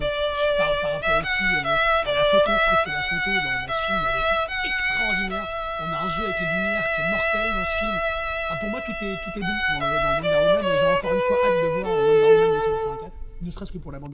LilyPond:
\new Staff \with { instrumentName = "violin" } { \time 4/4 \tempo 4 = 147 d''2~ d''8 e''8 fis''4 | e''4 d''4 e''4 fis''4~ | fis''4 e''2 fis''4~ | fis''4 e''2.~ |
e''1~ | e''2. fis''4 | e''4 d''4 cis''4 b'4~ | b'4 a'2. | }